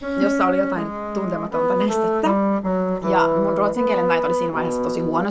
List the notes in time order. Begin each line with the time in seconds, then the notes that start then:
0.01 C#4
0.75 G#3
1.50 B3
1.88 A3
2.23 G3
2.63 F#3
3.01 E3
3.75 B3
4.52 B2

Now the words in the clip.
jossa oli jotain tuntematonta nestettä. Ja mun ruotsin kielen taito oli siinä vaiheessa tosi huono.